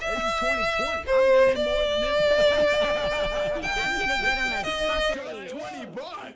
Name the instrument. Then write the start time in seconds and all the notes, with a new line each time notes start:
violin
0.00 E5
1.06 C5
1.55 D5
3.62 G5
4.63 D#5